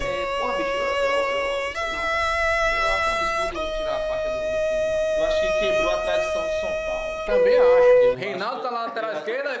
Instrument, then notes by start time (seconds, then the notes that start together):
violin
0.00 C#5
1.74 E5
3.54 D#5
7.30 B4